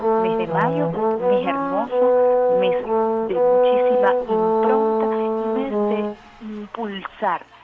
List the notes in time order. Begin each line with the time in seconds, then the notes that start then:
0.00 A3
0.45 E3
0.95 A3
1.18 B3
1.41 C#4
1.88 B3
2.84 A3
3.30 B3
4.25 A3
5.68 G#3